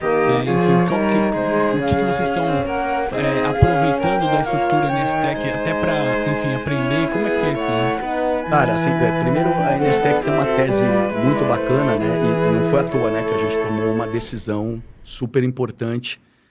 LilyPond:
<<
  \new Staff \with { instrumentName = "flute" } { \time 4/4 \tempo 4 = 135 dis''4 cis''2 c''4 | f''2 fis''4 dis''4 | f''4 g''4 f''4 g''4 | gis''1~ |
gis''4 fis''2 gis''4~ | gis''4 g''4 fis''4 e''4 | d''4 e''8 d''8 c''4 b'4~ | b'4 cis''2. | }
  \new Staff \with { instrumentName = "violin" } { \time 4/4 g'4 gis'4 ais'4 gis'4~ | gis'2 ais'4 gis'4~ | gis'4 ais'8 c''8 cis''2 | c''2. cis''4 |
gis'4 cis''4 b'2~ | b'2 a'4 g'8 a'8 | b'2~ b'8 a'8 gis'4~ | gis'4 a'2. | }
  \new Staff \with { instrumentName = "horn" } { \time 4/4 ais4 f'4 dis'2 | cis'2. dis'4 | cis'4. dis'8 f'4 dis'4~ | dis'2. e'4~ |
e'2 dis'4 e'4~ | e'4. d'8 c'8 d'8 e'8 fis'8 | g'8 f'8 e'2.~ | e'1 | }
  \new Staff \with { instrumentName = "cello" } { \time 4/4 dis4 f4 g4 gis4 | cis4 cis'8 c'8 ais4 c'4 | cis'4 ais2 dis4 | gis2. cis'4 |
b4 a4 b4 e4~ | e2 a8 b8 c'4 | g4 gis4 a4 e4~ | e4 a2. | }
>>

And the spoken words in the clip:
É, enfim, que- o que, que vocês estão é, aproveitando da estrutura NS Tech até pra, enfim, aprender? Como é que é esse momento? Cara, assim, é, primeiro a Nestec tem uma tese muito bacana, né? E, e não foi à toa, né? Que a gente tomou uma decisão super importante